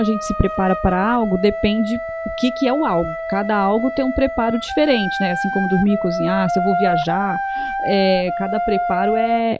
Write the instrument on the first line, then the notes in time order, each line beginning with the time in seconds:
flute
0.00 D#5
1.19 E5
4.67 G5
5.87 E5
6.45 F5
7.06 G5
8.26 F5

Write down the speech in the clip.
a gente se prepara para algo, depende o que, que é o algo. Cada algo tem um preparo diferente, né? Assim como dormir cozinhar, se eu vou viajar, é, cada preparo é,